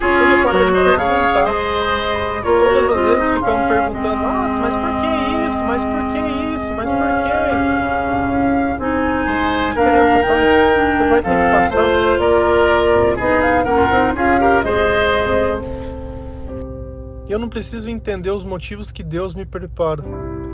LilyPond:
<<
  \new Staff \with { instrumentName = "flute" } { \time 4/4 \tempo 4 = 123 cis''4. dis''8 f''4 dis''4~ | dis''4 cis''4 dis''4 f''4 | dis''1~ | dis''2 f''2~ |
f''2 gis''2 | f''4 g''2 f''4 | c''4 d''2 dis''8 f''8 | fis''4 f''4 dis''2 | }
  \new Staff \with { instrumentName = "oboe" } { \time 4/4 gis'4 ais'8 c''8 cis''4 c''4~ | c''4 ais'4 gis'2~ | gis'1~ | gis'1~ |
gis'2. c''4 | ais'2. a'4 | c''4 ais'2 gis'4 | ais'4 gis'8 ais'8 c''2 | }
  \new Staff \with { instrumentName = "clarinet" } { \time 4/4 f'4 fis'4 gis'2~ | gis'4 f'8 fis'8 f'8 dis'8 cis'4 | c'1~ | c'2 cis'2~ |
cis'2 dis'2 | d'4 dis'4 d'4 c'4 | f'2. dis'4 | cis'8 dis'8 f'8 g'8 gis'2 | }
  \new Staff \with { instrumentName = "bassoon" } { \time 4/4 cis'4 fis4 cis4 gis4~ | gis4 ais4 c'4 cis'4 | gis1~ | gis2 cis'2 |
cis4 cis'4 c'4 gis4 | ais4 dis2 f4 | a4 ais2 b4 | ais8 c'8 cis'4 gis2 | }
>>